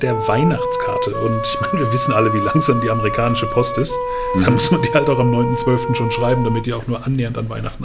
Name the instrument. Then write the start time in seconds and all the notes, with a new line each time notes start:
saxophone
0.00 A4
0.54 B4
1.10 C#5
3.86 B4
4.44 A#4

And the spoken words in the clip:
der Weihnachtskarte. Und ich meine, wir wissen alle, wie langsam die amerikanische Post ist. Mhm. Da muss man die halt auch am 9.12. schon schreiben, damit die auch nur annähernd an Weihnachten